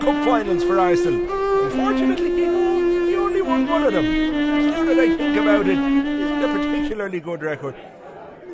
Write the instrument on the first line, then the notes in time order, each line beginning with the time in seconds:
viola
0.00 D4
0.45 F4
1.28 G4
1.71 C4
2.15 F4
3.43 C4
3.66 D4
3.88 D#4
4.31 D4
4.76 E4
5.18 D4
5.61 C#4
6.04 D4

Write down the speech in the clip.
cup finals for Arsenal. Unfortunately, he, oh, he only won one of them. Which now that I think about it, isn't a particularly good record.